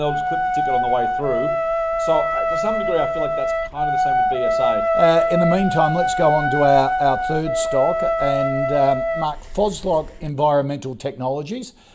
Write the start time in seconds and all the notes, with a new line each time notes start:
0.00 F#5
1.22 E5
3.73 F#5
4.33 E5
5.56 F#5
7.43 E5